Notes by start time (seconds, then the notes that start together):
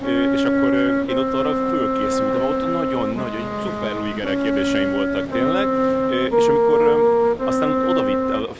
0.00 C#4
1.06 C4
3.15 G#3
4.22 C#4
5.30 C4
6.30 A#3
7.38 C4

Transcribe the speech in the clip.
és akkor én ott arra fölkészültem, ott nagyon-nagyon szuper Louis Garell kérdéseim voltak tényleg, és amikor aztán odavitt,